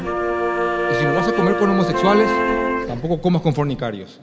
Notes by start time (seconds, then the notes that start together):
0.00 A#3 F4 D5
1.92 A3 C4 C5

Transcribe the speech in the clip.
Y si no vas a comer con homosexuales, tampoco comas con fornicarios.